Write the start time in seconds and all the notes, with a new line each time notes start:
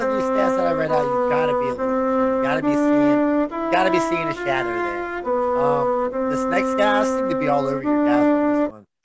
0.00 C4
0.87 B3
1.77 C4
2.61 D4
3.50 E4
4.35 F4
5.23 B3
6.10 C4
7.83 D4